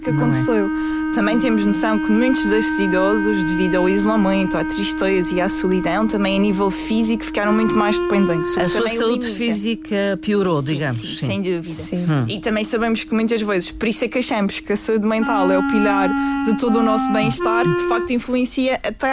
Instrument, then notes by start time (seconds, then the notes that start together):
clarinet
0.00 D#4
7.44 F4
8.86 D#4
15.18 C#4
16.63 C4
17.37 F4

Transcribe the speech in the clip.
que é. aconteceu. Também temos noção que muitos destes idosos, devido ao isolamento, à tristeza e à solidão, também a nível físico ficaram muito mais dependentes. A sua saúde limita. física piorou, Sim, digamos. sim, sim. sem dúvida. Sim. E também sabemos que muitas vezes, por isso é que achamos que a saúde mental é o pilar de todo o nosso bem-estar, que de facto influencia até